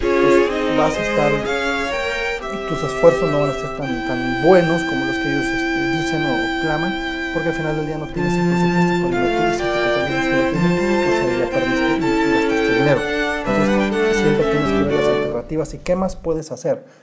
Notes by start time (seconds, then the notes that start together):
0.00 C#4 F4 G#4 C#5
0.46 C4 D#4 D#5
0.73 A#4
0.92 G#3 G#4 C5
1.45 C#4 C#5 F5
1.91 A#3 A#4 G5
2.38 C4 G4 C5 E5
3.81 E4 G5
8.14 F3 F4 A5
9.11 A3 F5
9.58 A#3 D5 G5
10.08 C4 E4 C5
10.53 F3 A5
10.60 F4
10.79 G3
11.04 A3
11.27 A#3
11.51 C4 E4 G5
11.75 A#4
11.99 C#4 A4 A5
12.49 G5
12.95 D4 F#5
13.44 G3 B4 E5
13.67 F#5
13.78 G5
13.90 A3 A4 F#5
14.15 G3
14.39 A3 C#4 E5
14.64 G2 G4
14.88 D3 A3 F#4 D5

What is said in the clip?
pues vas a estar, tus esfuerzos no van a ser tan, tan buenos como los que ellos este, dicen o, claman, porque al final del día no tienes el presupuesto para invertir y si tu competencia sí lo tiene, pues ahí ya perdiste y gastaste dinero. Entonces, siempre tienes que ver las alternativas y qué más puedes hacer.